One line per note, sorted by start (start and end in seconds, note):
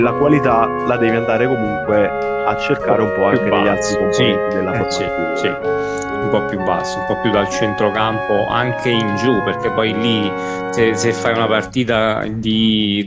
0.00 0.93 B3
0.00 0.94 F4
0.00 0.94 G#4
0.00 0.92 C#5
0.92 1.87 A#3
0.92 1.84 F#4
0.92 3.73 C#5
0.92 1.86 F#5
1.84 2.82 G#3
1.84 2.78 G#4
1.84 2.80 F5
2.80 3.75 F#3
2.80 3.73 A#4
2.80 4.67 D#5
3.73 4.65 G#3
3.73 5.60 G#4
3.73 4.67 C5
4.65 5.58 C#4
4.65 9.37 C#5
4.65 5.60 F5
5.60 6.07 A3
5.60 6.55 C#4
5.60 6.54 F#5
6.10 6.56 G#3
6.55 7.50 F#3
6.55 8.42 F#4
6.55 7.51 A5
7.51 8.91 C#4
7.51 9.61 G#5
8.43 8.90 D#4
8.91 9.85 C#3
8.91 9.85 F4
9.37 9.84 B4
9.61 11.72 F#5
9.85 11.72 F#3
9.85 11.73 C#4
9.85 11.72 A#4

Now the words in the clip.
la qualità la devi andare comunque a cercare un po' anche negli altri componenti sì, della eh, formazione. Sì, sì un po' più basso, un po' più dal centrocampo, anche in giù, perché poi lì se, se, fai una partita di,